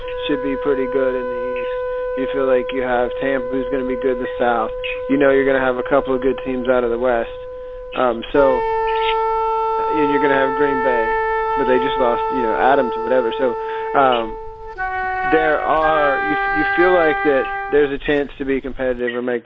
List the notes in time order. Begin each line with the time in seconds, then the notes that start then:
0.00 B4
8.33 A4
14.76 F#4
15.80 G4